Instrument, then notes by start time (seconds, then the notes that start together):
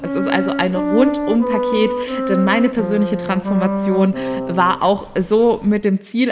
bassoon
0.00 C#4
0.73 D4
1.38 B3
2.06 C4
2.76 F3
3.43 G3
4.10 C3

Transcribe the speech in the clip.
Es ist also ein Rundum-Paket, denn meine persönliche Transformation war auch so mit dem Ziel